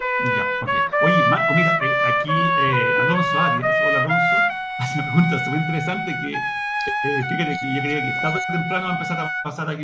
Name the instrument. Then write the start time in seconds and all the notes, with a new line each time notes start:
trumpet
0.00 B4
0.66 C#5
0.91 D5
1.36 E5
1.80 D5
2.27 C#5
2.71 B4
3.14 C#5
3.62 D#5
4.08 F5
4.49 F#5
6.32 G#5
7.21 F#5